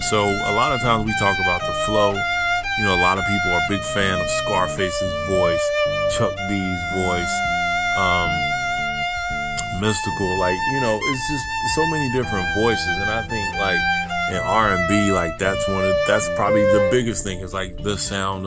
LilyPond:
\new Staff \with { instrumentName = "violin" } { \time 4/4 \tempo 4 = 113 f''2 g''4 dis''4 | f''4 g''4 f''4 dis''4~ | dis''4 d''2. | f''1~ |
f''2~ f''8 a''4.~ | a''8. c'''16 a''2 g''4~ | g''4 a''8 g''4 f''8 e''4~ | e''4 d''2 c''4 | }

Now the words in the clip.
so a lot of times we talk about the flow. You know, a lot of people are a big fan of Scarface's voice, Chuck D's voice, um, Mystikal. Like, you know, it's just so many different voices. And I think like in R&B, like that's one of, that's probably the biggest thing is like the sound